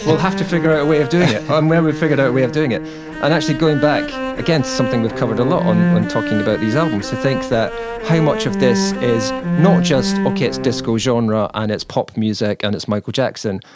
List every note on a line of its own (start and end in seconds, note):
0.00 0.24 G#3
0.25 0.48 G3
0.48 0.72 D#3
0.73 1.21 A#3
1.22 3.12 D#3
3.12 3.61 D#4
3.64 4.11 D4
4.11 4.35 C4
4.40 4.58 A#3
4.58 5.07 C4
5.10 5.57 C3
5.57 6.03 F3
6.03 6.50 D4
6.50 6.98 D#4
7.02 7.50 C4
7.54 8.00 A#3
8.00 8.47 A3
8.47 8.94 G3
8.94 9.43 C4
9.43 9.91 F3
9.94 10.41 G3
10.41 10.89 C3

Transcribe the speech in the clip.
We'll have to figure out a way of doing it. and where we've figured out a way of doing it. And actually, going back again to something we've covered a lot on when talking about these albums, to think that how much of this is not just okay, it's disco genre and it's pop music and it's Michael Jackson.